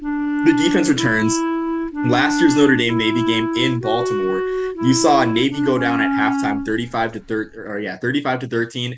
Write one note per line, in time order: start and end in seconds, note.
0.00 0.95 D4
0.95 1.90 E4
1.91 2.85 D4
2.85 3.80 E4
3.80 4.74 F#4
4.74 5.45 E4
5.49 5.73 D4
5.73 6.68 C#4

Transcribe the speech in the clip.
The defense returns last year's Notre Dame Navy game in Baltimore, you saw Navy go down at halftime 35 to 30 or yeah, 35 to 13